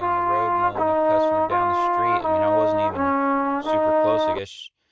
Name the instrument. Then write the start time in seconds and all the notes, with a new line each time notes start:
trombone
0.00 F4
0.78 D#4
1.50 F4
2.21 D#4
2.94 C#4
3.64 D#4